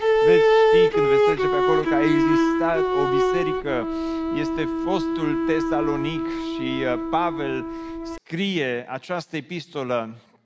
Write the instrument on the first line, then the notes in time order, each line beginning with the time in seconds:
violin
0.00 A4
0.91 G#4
1.37 F#4
1.85 E4
2.73 F#4
3.63 E4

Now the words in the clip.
veți ști când veți trece pe acolo că a existat o biserică, este fostul Tesalonic și uh, Pavel scrie această epistolă